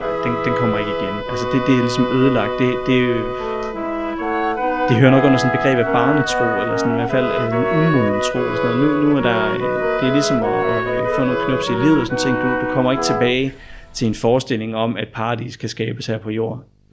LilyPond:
<<
  \new Staff \with { instrumentName = "flute" } { \time 4/4 \tempo 4 = 144 e''2. dis''4~ | dis''1~ | dis''4 e''4 fis''2 | e''2. dis''4~ |
dis''8 e''16 fis''16 e''2 dis''4 | cis''2. dis''4 | e''4 fis''8 e''8 dis''4 cis''4~ | cis''4 b'2 gis'4 | }
  \new Staff \with { instrumentName = "oboe" } { \time 4/4 b'1~ | b'1~ | b'2 cis''4 b'4 | gis'2 fis'2~ |
fis'4 b'4 cis''4. b'8~ | b'2 ais'4 b'4~ | b'4 cis''4. b'4. | ais'4 fis'2 e'4 | }
  \new Staff \with { instrumentName = "clarinet" } { \time 4/4 gis'2. fis'4~ | fis'1~ | fis'4 e'2 dis'4 | b2 cis'4 b4 |
cis'4 gis'4 fis'2 | gis'2 fis'2 | gis'4 fis'4. gis'16 a'16 gis'4 | fis'8 e'8 dis'2 b4 | }
  \new Staff \with { instrumentName = "bassoon" } { \time 4/4 e2. b,4~ | b,1 | a4 gis4 a4 b4 | e2 ais4 b4 |
ais4 gis4 ais4 b4 | e2 fis4 b8 ais8 | gis4 ais4 b4 e4 | fis4 b,2 e4 | }
>>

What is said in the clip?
den, den kommer ikke igen. Altså det, det er ligesom ødelagt. Det, det, det hører nok under sådan et begreb af barnetro, eller sådan i hvert fald en umoden tro, eller sådan noget. Nu, nu er der, øh, det er ligesom at, at øh, få nogle knups i livet og sådan ting. Du, du kommer ikke tilbage til en forestilling om, at paradis kan skabes her på jord.